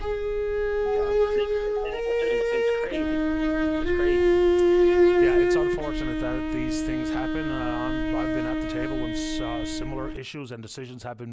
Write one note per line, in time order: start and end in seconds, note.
0.00 1.93 G#4
1.93 2.89 A#4
2.91 3.85 D#4
3.85 5.78 F4
5.80 10.16 D#4